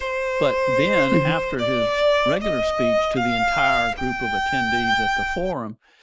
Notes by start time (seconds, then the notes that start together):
0.00 C5
1.58 D5
2.41 D#5
3.15 F5
3.97 G5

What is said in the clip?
But then, Mhm. after his regular speech to the entire group of attendees at the forum,